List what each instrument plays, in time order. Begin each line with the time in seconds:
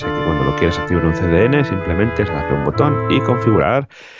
0.00 tuba D3, trombone F4, trumpet A4, clarinet D5
0.89 tuba E3, trombone E4, clarinet B4
1.79 tuba E2, trumpet G#4
2.27 trombone D4
2.72 tuba A2, trombone C4, trumpet E4, clarinet A4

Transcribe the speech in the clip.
Así que cuando lo quieres activar un CDN simplemente es darle un botón y configurar.